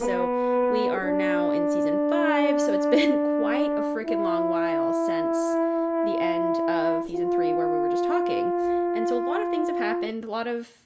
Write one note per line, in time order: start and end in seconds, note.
0.00 1.00 B3
1.00 4.03 D4
4.03 7.08 E4
7.12 10.12 F4